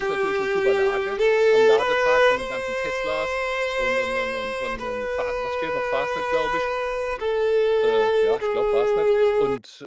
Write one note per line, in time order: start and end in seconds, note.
0.00 1.18 G4
1.18 1.78 A4
1.78 2.37 B4
2.37 4.77 C5
4.78 7.18 B4
7.19 8.39 A4
8.40 9.58 G#4